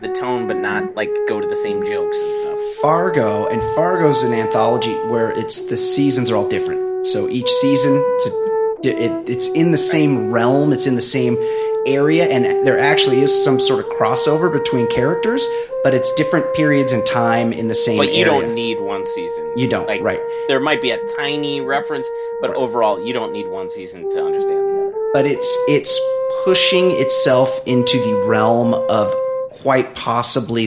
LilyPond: \new Staff \with { instrumentName = "horn" } { \time 4/4 \tempo 4 = 65 fis'4 gis'2 a'4~ | a'2 fis'2 | b'4 a'8 e'8 fis'2 | a'4 g'2 ais'4~ |
ais'4 c''2 ais'4~ | ais'1~ | ais'2 g'4 a'8 b'8 | c''2 b'4 c''4 | }